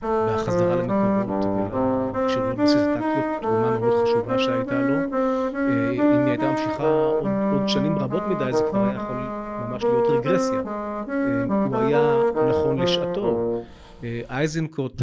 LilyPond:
\new Staff \with { instrumentName = "bassoon" } { \time 4/4 \tempo 4 = 141 a4 f4 g4 g,4 | c4 c'4 d'4 dis'4 | a4 ais4 c'4 cis'4 | c'4 cis'4 d'4 dis'4 |
dis4 g2 gis4 | dis8 g8 gis2 ais4 | c'4 gis4 cis'4 g8 a8 | ais4 dis4 f4 ais,4 | }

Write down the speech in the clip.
בחזרה למקורות ולכשירויות בסיס הטקטיות, תרומה מאוד חשובה שהייתה לו. אה, אם היא הייתה ממשיכה עוד, עוד שנים רבות מדי זה כבר היה יכול ממש להיות רגרסיה. אה, הוא היה נכון לשעתו. אה, אייזנקוט...